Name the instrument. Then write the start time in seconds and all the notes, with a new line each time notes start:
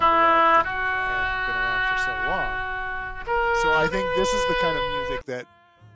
oboe
0.00 E4
0.64 F#4
3.26 A#4
3.90 B4